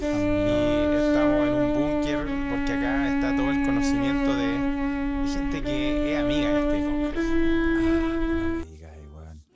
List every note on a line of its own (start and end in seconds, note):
0.00 2.25 D4
2.25 5.62 C#4
5.63 7.13 D4
7.14 8.63 E4